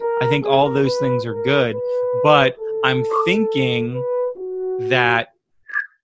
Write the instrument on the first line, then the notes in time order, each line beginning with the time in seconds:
horn
0.00 A#4
0.41 G#4
0.63 A#4
0.84 B4
1.27 A#4
1.70 B4
2.57 A4
3.91 B4
4.35 F#4